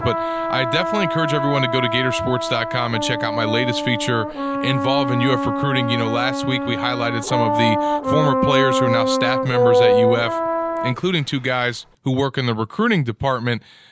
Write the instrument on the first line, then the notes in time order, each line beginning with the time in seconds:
trombone
0.00 E4
2.91 D4
4.34 C#4
7.29 D4
8.02 C4
9.48 B3
10.21 E4